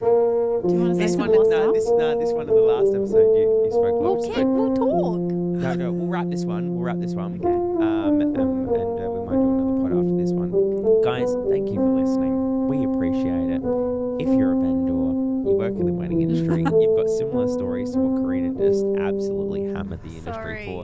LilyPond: \new Staff \with { instrumentName = "tuba" } { \time 4/4 \tempo 4 = 97 ais4 f4 a4 ais4 | a8 g8 a4 ais4 c'4 | f1 | f'8 e'8 d'8 c'8 ais4 c'4 |
f4 g8 a8 b8 g8 c'4~ | c'2 b4 c'4~ | c'4 g8 f8 e4 a4 | b4 c'4 g2 | }